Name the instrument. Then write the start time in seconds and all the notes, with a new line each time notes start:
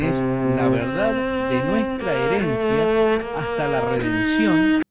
cello
0.01 C3
0.80 C4
2.00 A#3
2.41 A3
3.20 A#3
4.02 D#4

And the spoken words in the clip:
es la verdad de nuestra herencia hasta la redención